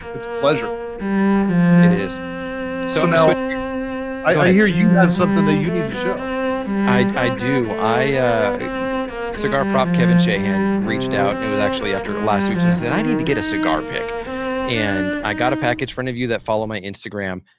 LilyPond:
\new Staff \with { instrumentName = "cello" } { \time 4/4 \tempo 4 = 122 ais2 g4 f4 | c'1~ | c'4. f4 g4 a8 | b8 c'4 g4 c'8 b8 a8~ |
a8 b4 c'4 ais8 gis8 g8 | f4 g4 c4 c'4 | ais8 gis8 g8 f8 dis4 dis'4 | ais4 c'4 d'4 dis'4 | }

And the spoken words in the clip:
It's a pleasure. It is. So I'm now- I, I hear you have something that you need to show. I I do. I uh cigar prop Kevin Shahan reached out and it was actually after last week's when I said I need to get a cigar pick. And I got a package for any of you that follow my Instagram